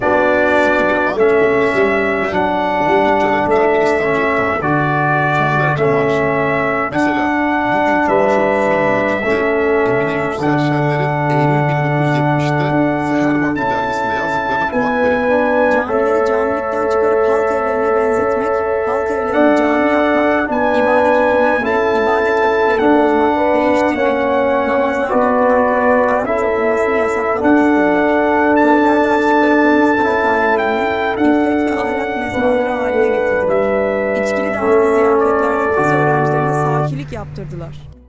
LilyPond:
<<
  \new Staff \with { instrumentName = "trumpet" } { \time 4/4 \tempo 4 = 52 d''4 e''4 fis''4 e''4 | d''4 e''4 fis''4 e''4~ | e''4 fis''2~ fis''8. a''16~ | a''8. gis''4 e''2~ e''16~ |
e''8. fis''4 gis''4 a''4 fis''16~ | fis''4.~ fis''16 d''4 e''4 fis''16~ | fis''8. a''4.~ a''16 g''8 fis''4~ | fis''4 e''4. d''4. | }
  \new Staff \with { instrumentName = "horn" } { \time 4/4 fis'4 a'2.~ | a'2. b'4 | a'1~ | a'8. b'4 cis''2~ cis''16~ |
cis''8. d''4 b'4 a'4~ a'16~ | a'16 b'8 cis''4 b'4 a'4~ a'16~ | a'1 | b'2 a'2 | }
  \new Staff \with { instrumentName = "trombone" } { \time 4/4 d'4 cis'4 d'4. cis'8 | fis'4 cis'4 d'2 | cis'4 d'2~ d'8. e'16~ | e'4~ e'16 d'8 a'2~ a'16~ |
a'4.~ a'16 d'4 e'4 d'16~ | d'8. cis'4 fis'4 e'4 d'16~ | d'2 e'4 d'4~ | d'2 cis'4 fis'4 | }
  \new Staff \with { instrumentName = "tuba" } { \time 4/4 b4 a8 g8 fis8 g8 a4 | d4 a4 d'4 g4 | a4 d2 d'8. cis'16~ | cis'8. b4 a2 cis'16~ |
cis'8. d'4 b4 cis'4 d'16~ | d'8. ais4 b4 cis'4 d'16~ | d'2 cis'4 d'8 cis'8 | b8 a8 g4 a4 d4 | }
>>